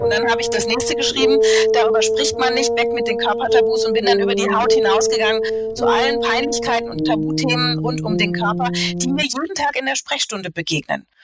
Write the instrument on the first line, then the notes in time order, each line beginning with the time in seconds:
tuba
0.00 A#3
1.17 A3
2.33 A#3
3.46 A3
4.02 G3
4.62 A3
5.77 A#3
6.92 D#3
8.07 F3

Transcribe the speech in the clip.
Und dann habe ich das nächste geschrieben. Darüber spricht man nicht, weg mit den Körpertabus und bin dann über die Haut hinausgegangen zu allen Peinlichkeiten und Tabuthemen rund um den Körper, die mir jeden Tag in der Sprechstunde begegnen.